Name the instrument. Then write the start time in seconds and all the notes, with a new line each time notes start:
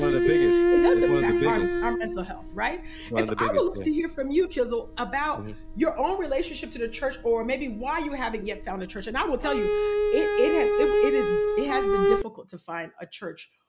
viola
0.00 F4
2.22 D#4
9.43 G#4
11.68 G4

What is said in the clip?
One of the people. biggest. It does it's impact our, our, mental health, right? One and so I would love yeah. to hear from you, Kizzle, about mm-hmm. your own relationship to the church, or maybe why you haven't yet found a church. And I will tell you, it it has it, it is it has been difficult to find a church